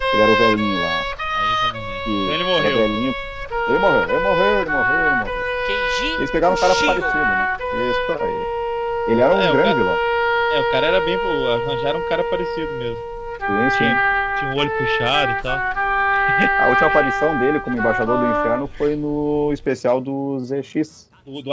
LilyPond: \new Staff \with { instrumentName = "oboe" } { \time 4/4 \tempo 4 = 103 c''4 cis''4 dis''4 cis''4~ | cis''2 ais'4 b'4 | fis'4 b'2 ais'4 | fis'4 b'4 ais'2~ |
ais'1~ | ais'2. g'4~ | g'4 a'4 g'8 fis'8 g'4~ | g'2~ g'8 fis'8 d'4 | }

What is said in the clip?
Ele era o velhinho lá. Aí eu já não lembro. que Então ele era morreu. velhinho. Ele morreu, ele morreu, ele morreu, ele morreu. Kenji Eles pegaram um cara Kushio. parecido, né? Isso aí. Ele era um É, grande cara- vilão. É, o cara era bem. Arranjaram um cara parecido mesmo. Sim, Tinha, sim. tinha um olho puxado e tal. A última aparição dele como embaixador do inferno foi no especial do ZX, Do, do